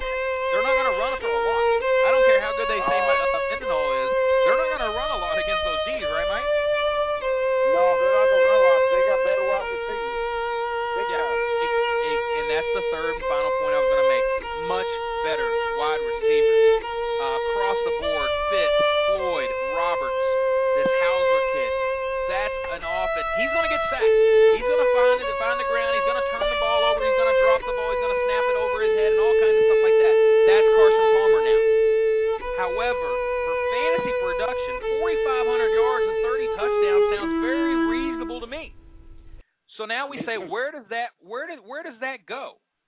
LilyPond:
\new Staff \with { instrumentName = "violin" } { \time 4/4 \tempo 4 = 50 c''4 ais'8 c''8 cis''4 c''4 | dis''4 d''4 c''2 | ais'2. c''4 | ais'4. a'8 ais'4 d''4 |
c''2. e''4 | a'8 b'8 cis''4 d''8 c''8 b'4 | a'2. b'4~ | b'4 a'4. gis'8 e'4 | }